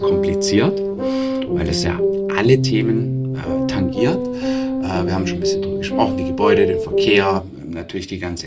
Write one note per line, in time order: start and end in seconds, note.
0.00 0.97 G3
0.98 1.47 C4
1.48 1.97 F3
1.97 2.45 G3
2.45 3.43 C3
3.45 3.94 C4
3.94 4.41 B3
4.41 4.90 C4
4.94 5.40 F3
5.40 5.89 G3
5.90 6.39 C4
6.39 6.88 A3
6.90 7.39 G3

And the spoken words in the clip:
kompliziert, weil es ja alle Themen äh, tangiert. Äh, wir haben schon ein bisschen drüber gesprochen, die Gebäude, den Verkehr, natürlich die ganze